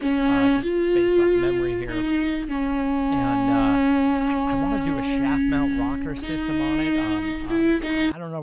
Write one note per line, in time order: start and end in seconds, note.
0.01 0.62 C#4
0.62 1.88 F4
1.88 2.48 D#4
2.48 6.22 C#4
6.22 7.47 D#4
7.49 7.81 E4
7.82 8.12 D#4